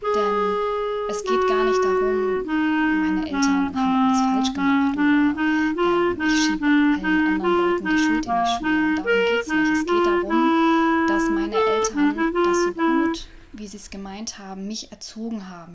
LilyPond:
\new Staff \with { instrumentName = "clarinet" } { \time 4/4 \tempo 4 = 146 gis'2. fis'4~ | fis'2 dis'2 | cis'4 c'2 cis'4 | d'4 dis'4 f'4 dis'4 |
d'4 dis'4 f'4 dis'4 | ais4 dis'4 ais'4 dis'4 | f'4 e'2. | a'4 d'8 e'8 f'4 e'4 | }